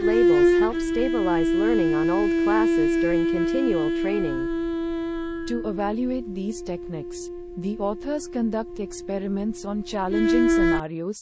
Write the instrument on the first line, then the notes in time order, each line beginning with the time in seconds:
viola
0.00 F4
0.72 E4
5.94 F4
10.11 E4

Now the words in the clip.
labels help stabilize learning on old classes during continual training. To evaluate these techniques, the authors conduct experiments on challenging scenarios